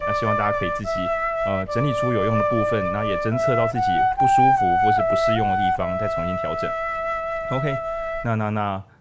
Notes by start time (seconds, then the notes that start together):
0.00 D5
0.83 E5
1.66 D5
3.30 E5
3.72 F#5
4.17 G5
4.56 F#5
4.98 E5
5.35 F#5
5.78 E5